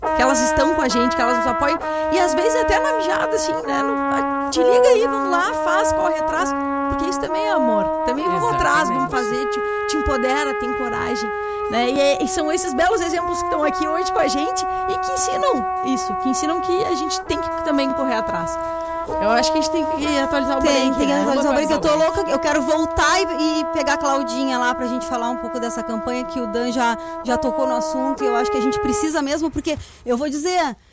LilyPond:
\new Staff \with { instrumentName = "trombone" } { \time 4/4 \tempo 4 = 66 dis'4 e'4 dis'2 | cis'4 b8 cis'8 dis'4 cis'4 | dis'4 f'4 gis'2~ | gis'4 fis'4. f'8 fis'4~ |
fis'2. e'4~ | e'4 dis'4 e'4. dis'8 | e'1~ | e'2 dis'4 gis'4 | }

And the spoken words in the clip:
Que elas estão com a gente, que elas nos apoiam. E às vezes até na mijada, assim, né? No, ah, te liga aí, vamos lá, faz, corre atrás. Porque isso também é amor. Também vamos atrás, Exatamente. vamos fazer, te, te empodera, tem coragem. Né? E, é- e são esses belos exemplos que estão aqui hoje com a gente e que ensinam isso, que ensinam que a gente tem que também correr atrás. Eu acho que a gente tem que atualizar o Tem, break, tem que né? atualizar o break. Eu tô louca, eu quero voltar e, e pegar a Claudinha lá pra gente falar um pouco dessa campanha que o Dan já, já tocou no assunto e eu acho que a gente precisa mesmo, porque eu vou dizer,